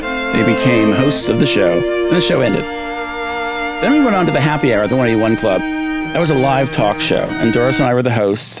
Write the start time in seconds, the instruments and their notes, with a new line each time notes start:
0.00 cello A3, viola C4, violin C5 F5
0.58 violin D#5
1.18 cello A#3, viola F4, violin A#4 D5
2.40 viola D4, violin F5
4.84 cello D#4, viola D#4, violin G5
6.05 cello D#3
7.28 cello D#4, violin F#5